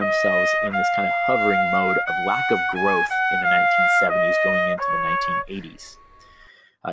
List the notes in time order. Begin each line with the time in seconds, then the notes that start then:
0.00 D#5
0.72 F5
2.06 F#5
2.75 G#5
3.09 F#5
3.43 F5
4.09 D#5
4.78 C#5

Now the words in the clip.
themselves in this kind of hovering mode of lack of growth in the 1970s going into the 1980s. Uh,